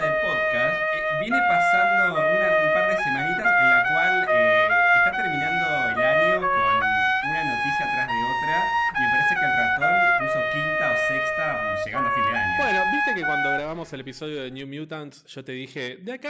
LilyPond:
\new Staff \with { instrumentName = "trumpet" } { \time 4/4 \tempo 4 = 141 dis''2. f''4~ | f''4 dis''2 gis''8 fis''8 | f''4 fis''4 dis''4 f''4 | fis''2 dis''4 cis''4 |
fis''4 gis''2 ais''4~ | ais''4 gis''4 fis''4 f''4 | dis''1 | cis''4 gis''2 fis''4 | }